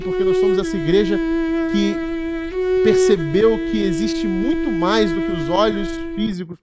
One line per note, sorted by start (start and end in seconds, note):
0.01 0.62 F#4
0.62 2.51 E4
2.51 3.14 F#4
3.17 6.32 E4